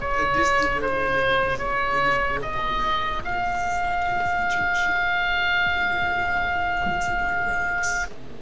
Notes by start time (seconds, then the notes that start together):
0.00 C#5
0.81 C5
1.58 C#5
2.41 D#5
3.24 F5